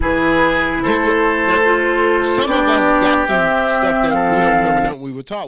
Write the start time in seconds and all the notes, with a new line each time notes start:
0.00 E3 E4 G#4 B4
0.82 A3 A4 C5
1.64 F4
2.44 B3 D4 G4 D5
3.27 C4 E5
4.08 F3 A4 F5